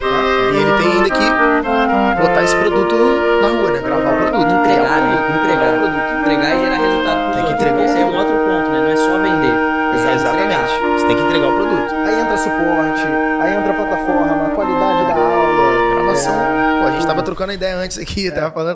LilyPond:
<<
  \new Staff \with { instrumentName = "flute" } { \time 4/4 \tempo 4 = 111 dis''4 d''4 dis''4 f''4~ | f''8 dis''8 d''2 dis''4 | f''4 g''2.~ | g''4 f''2 g''4~ |
g''1 | ais''4. gis''8 g''2~ | g''2. a''4 | ais''2 g''2 | }
  \new Staff \with { instrumentName = "oboe" } { \time 4/4 c''4 ais'8 a'8 g'4 c''8 ais'8 | a'4 ais'2~ ais'8 a'8 | ais'1 | c''2 ais'2~ |
ais'1~ | ais'1~ | ais'2. c''4 | d''2 ais'2 | }
  \new Staff \with { instrumentName = "clarinet" } { \time 4/4 g'4. f'8 dis'8 d'8 c'4 | f'2. dis'4 | d'4 dis'2.~ | dis'2 d'4 dis'4~ |
dis'1 | f'2 dis'2~ | dis'1 | f'2 dis'2 | }
  \new Staff \with { instrumentName = "bassoon" } { \time 4/4 c'4 g4 c'8 ais8 a8 g8 | f4 ais2 c'4 | ais4 dis'4 dis4 dis'8 d'8 | c'8 ais8 gis4 ais4 dis4~ |
dis2. dis'4 | d'2 dis'2 | dis4 dis'4 d'4 c'4 | ais2 dis'2 | }
>>